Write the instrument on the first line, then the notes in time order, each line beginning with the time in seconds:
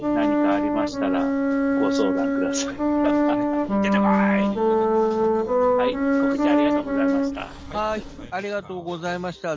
bassoon
0.00 D4
0.90 C#4
2.77 D4
3.67 G3
4.54 A3
5.45 B3
5.91 C#4
6.37 D4
6.84 C#4